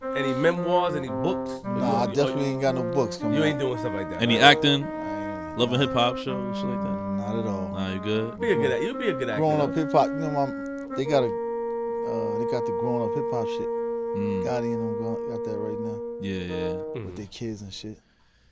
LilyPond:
\new Staff \with { instrumentName = "bassoon" } { \time 4/4 \tempo 4 = 113 c'4 f4 c4 g4 | c4 f4 d'4 dis'4 | dis4 dis'4.~ dis'16 c'4 g16~ | g2~ g8. gis4 ais16~ |
ais8. c'4 cis'2~ cis'16~ | cis'8 c'16 ais2.~ ais16~ | ais1~ | ais2. dis4 | }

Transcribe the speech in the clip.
Any memoirs, any books? Nah, you, I you- definitely ain't got no books coming You ain't doing stuff like that. Any right? acting, I ain't, love nah, hip hop shows, shit like that. Not at all. Nah, you good? Be a good. act- You'll be a good actor. growing up hip hop, you know, my they got a uh, they got the growing up hip hop shit. Mm. Gotti and them got, got that right now Yeah, yeah. Mhm. with their kids and shit.